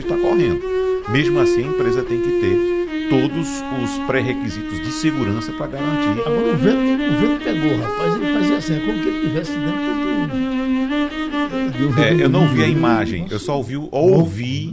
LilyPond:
\new Staff \with { instrumentName = "viola" } { \time 4/4 \tempo 4 = 146 f'4. fis'4 gis'8 f'4 | fis'4 f'2 dis'4 | cis'2. dis'4~ | dis'2 d'4 ais4 |
c'4 d'4 dis'4 gis'4 | d'4 dis'2 d'4~ | d'4 c'4. d'8 dis'8 d'8 | c'8 dis'8 gis'8 f'8 d'8 g'16 f'16 e'4 | }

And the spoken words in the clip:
está correndo. Mesmo assim, a empresa tem que ter todos os pré-requisitos de segurança para garantir. Agora, o vento, o vento pegou, rapaz, ele fazia assim, é como que ele estivesse dentro de um um é, eu não vi a né? imagem, Nossa. eu só ouvi, ouvi,